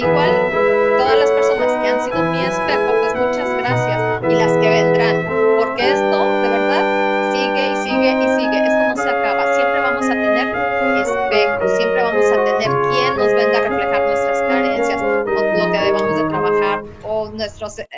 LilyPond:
<<
  \new Staff \with { instrumentName = "trumpet" } { \time 4/4 \tempo 4 = 114 e''2 fis''2 | gis''2 fis''2 | e''2. g''4~ | g''1 |
gis''4 f''2 dis''4 | f''4 fis''8 f''8 dis''2 | cis''4 dis''4 f''2~ | f''4 dis''4 cis''4 c''4 | }
  \new Staff \with { instrumentName = "horn" } { \time 4/4 gis'8 a'8 b'4 cis''4 b'4~ | b'2~ b'8 fis'8 b'8 a'8 | gis'2 a'4 b'4~ | b'2. c''4 |
dis''4 cis''2 dis''4 | cis''2. c''4 | gis'4 c''4 cis''2~ | cis''8 c''8 ais'8 gis'8 ais'4 gis'4 | }
  \new Staff \with { instrumentName = "trombone" } { \time 4/4 b4 e'2 dis'4 | e'2. dis'4 | b2 c'4 d'4~ | d'2. dis'4~ |
dis'4 gis'2.~ | gis'4 fis'8 gis'8 ais'4 gis'8 fis'8 | f'4 gis'2. | cis'4 dis'2. | }
  \new Staff \with { instrumentName = "tuba" } { \time 4/4 e8 fis8 gis4 a4 b4 | e8 fis8 gis8 a8 b4 b,4 | e2 a4 g4~ | g2. c'4~ |
c'4 cis'2 c'4 | cis'8 c'8 ais8 gis8 fis4 gis4 | cis4 gis4 cis'4. c'8 | ais8 gis8 g8 f8 g8 dis8 gis4 | }
>>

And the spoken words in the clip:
igual todas las personas que han sido mi espejo, pues muchas gracias y las que vendrán, porque esto de verdad sigue y sigue y sigue. Esto no se acaba. Siempre vamos a tener espejos, siempre vamos a tener quien nos venga a reflejar nuestras carencias o lo que debamos de trabajar o nuestros, eh,